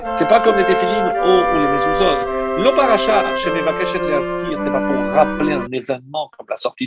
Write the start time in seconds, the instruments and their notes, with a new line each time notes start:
0.00 bassoon A3, clarinet A4, oboe C5, flute F5
1.11 bassoon B3, clarinet G4, oboe D5
2.25 bassoon C4, oboe C5, flute E5
3.42 bassoon F3, clarinet A4, flute D5
3.96 clarinet F4
4.54 bassoon G3, clarinet D4, oboe B4
5.09 clarinet D#4
5.36 clarinet F4